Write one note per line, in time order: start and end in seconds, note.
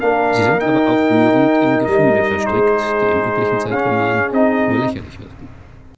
0.00 0.61 A#3
0.00 0.60 D4
0.00 2.46 A#4
0.00 0.60 F5
0.60 3.69 D#4
0.60 1.85 D#4
0.60 1.83 G5
1.84 2.48 G3
1.84 2.45 D#5
2.45 3.70 G#3
2.45 4.94 G#4
2.45 3.69 C5
3.70 4.31 C#4
3.70 4.33 C#4
3.70 4.32 F5
4.31 4.93 C4
4.31 4.95 D#4
4.31 4.95 D#5